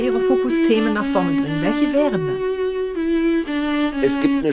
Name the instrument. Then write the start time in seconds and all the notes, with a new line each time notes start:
viola
0.00 F#4
0.49 E4
0.74 D4
0.97 C#4
1.47 D4
1.97 F#4
2.95 E4
3.46 D4
3.92 C#4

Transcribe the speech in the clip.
Ihrer Fokusthemen nach vorne bringen. Welche wären das? Es gibt eine